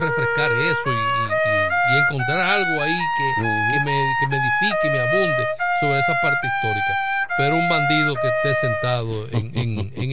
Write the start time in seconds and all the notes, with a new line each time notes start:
0.00 A#4
0.84 C#5
1.28 D#5
1.69 F5
2.18 F#5
2.79 G#5
2.99 A#5
3.42 G#5
3.86 A#5
4.30 G#5
4.70 D#5
5.59 F5
6.42 G5
7.28 F5
8.14 D#5